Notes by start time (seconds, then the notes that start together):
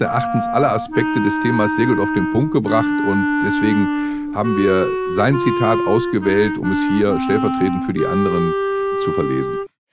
0.00 A#3
0.88 D#4
2.61 D4
4.40 F#4
5.29 F4
6.17 D#4
6.60 D4
7.05 C4
7.95 G4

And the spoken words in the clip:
Erachtens alle Aspekte des Themas sehr gut auf den Punkt gebracht und deswegen haben wir sein Zitat ausgewählt, um es hier stellvertretend für die anderen zu verlesen.